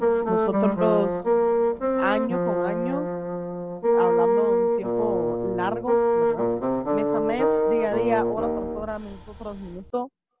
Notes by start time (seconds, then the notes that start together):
0.00 A#3
0.24 A3
0.52 G3
0.75 F3
1.23 A#3
1.80 C4
2.29 F3
3.81 A#3
4.81 A#2
5.86 A#3
6.36 A#2
6.59 C3
6.84 D3
7.37 D#3
7.90 A#2
8.36 D#2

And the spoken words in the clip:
nosotros año con año, hablando un tiempo largo, ¿verdad? Mes a mes, día a día, hora tras hora, minuto tras minuto,